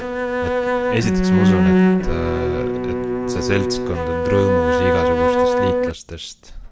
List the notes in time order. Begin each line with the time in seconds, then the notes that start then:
0.00 B3
1.01 F#3
2.02 B2
3.95 B3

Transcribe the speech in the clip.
et esiteks ma usun, et, et see seltskond on rõõmus igasugustest liitlastest